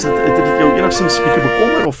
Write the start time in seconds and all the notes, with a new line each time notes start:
0.00 A3 C4 F4 C5
0.93 A#3 D5
1.40 A#4